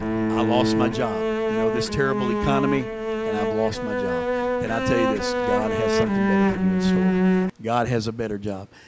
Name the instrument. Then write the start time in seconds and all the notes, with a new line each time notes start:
cello
0.00 A2
0.92 A3
1.87 G#3
2.79 A3
3.73 B3
4.70 C4
5.17 B3
5.62 A3
6.07 G3
6.55 F#3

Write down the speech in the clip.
I lost my job. You know, this terrible economy, and I've lost my job. Can I tell you this? God has something better for you in store. God has a better job.